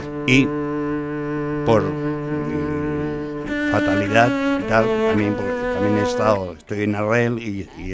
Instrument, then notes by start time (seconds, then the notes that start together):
cello
0.00 D3
3.47 D4
4.06 C#4
4.60 A3
5.19 B3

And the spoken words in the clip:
y por mi fatalidad y tal, también porque también he estado, estoy en Arrel y,